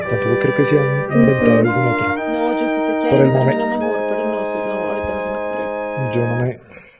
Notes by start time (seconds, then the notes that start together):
0.00 G3 G4 B4 D5
1.09 C4 C5 D#5
1.37 D4
1.64 F4 A#4 F5
2.16 D#4 G5
3.24 G3 A#5
3.77 G#3 C5 G#5